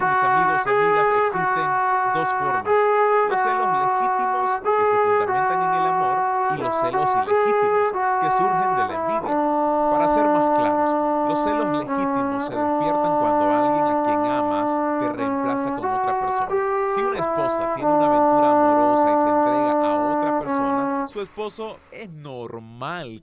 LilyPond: \new Staff \with { instrumentName = "trombone" } { \time 4/4 \tempo 4 = 91 fis'4 gis'4 fis'2 | gis'4 fis'2 gis'4 | fis'2 e'8 fis'8 gis'4 | fis'4. e'8 d'2~ |
d'2 cis'4 d'4~ | d'2. cis'4 | fis'4 g'4 e'4 d'4~ | d'2. cis'4 | }